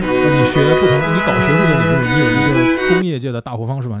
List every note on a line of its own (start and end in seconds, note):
0.00 0.51 B2
0.00 0.50 D#4
0.00 0.54 F#4
0.00 0.51 B4
0.51 0.76 B3
0.51 1.00 F#4
0.51 3.02 B4
0.51 1.00 D#5
0.79 1.03 A#3
1.00 1.28 G#3
1.00 2.00 G#4
1.00 2.00 E5
1.28 1.52 F#3
1.52 2.02 E3
2.02 2.52 B3
2.02 2.53 D#4
2.02 2.53 F#5
2.53 2.77 E4
2.53 2.77 G#5
2.77 3.02 D#4
2.77 3.02 F#4
2.77 3.02 F#5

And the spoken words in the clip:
呃，你学不同的，你搞学术的领域，你有一个工业界的大活方是吧？